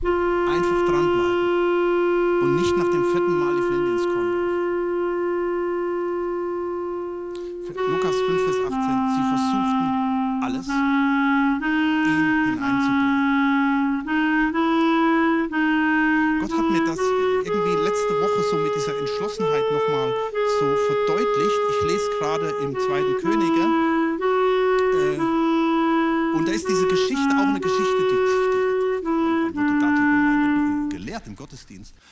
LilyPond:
\new Staff \with { instrumentName = "clarinet" } { \time 4/4 \tempo 4 = 62 f'1~ | f'1 | fis'4 c'2 cis'4 | dis'4 cis'4. dis'8 e'4 |
dis'4 e'8 fis'8 gis'2 | a'4 gis'2~ gis'8 fis'8 | e'4 fis'4 e'4. fis'8 | cis'8 fis'4. e'8 d'4. | }